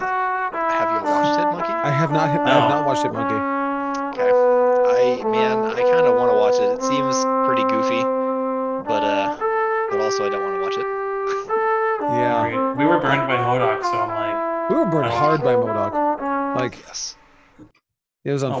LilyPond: \new Staff \with { instrumentName = "trombone" } { \time 4/4 \tempo 4 = 115 fis'4 e'4 d'4 e'4 | d'2 cis'2 | b2 a4 b4~ | b4 c'2.~ |
c'4 d'4 a'4 g'4~ | g'2 a'4 d'4 | c'8 d'8 e'8 fis'8 g'8 f'8 e'4~ | e'4 f'8 b8 e'8 d'8 cis'4 | }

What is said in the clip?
Have you all watched Hit-Monkey? I have not. I have not watched Hit-Monkey. Okay. I man, I kind of want to watch it. It seems pretty goofy, but uh, but also I don't want to watch it. Yeah, Agreed. We were burned by MODOK, so I'm like, we were burned hard by MODOK. Like Yes. it was oh well.